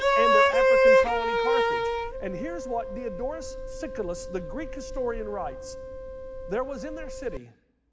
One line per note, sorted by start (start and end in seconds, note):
0.00 0.52 C#5
0.52 1.05 C5
1.07 2.11 A#4
2.11 7.37 C5